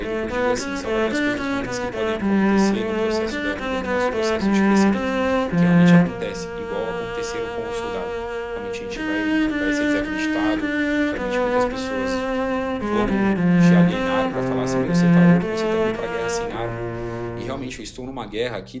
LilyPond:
\new Staff \with { instrumentName = "cello" } { \time 4/4 \tempo 4 = 109 a8 b8 cis'8 a8 d'8 cis'8 b8 a8 | g4 a4 d'8 c'8 b8 a8 | g4 c'4 f4 ais4~ | ais1~ |
ais16 dis'4 d'4 dis'4 d'8.~ | d'16 b4 c'2 gis8 g16~ | g16 f4 c'8. c4 f4 | a4 ais4 ais,2 | }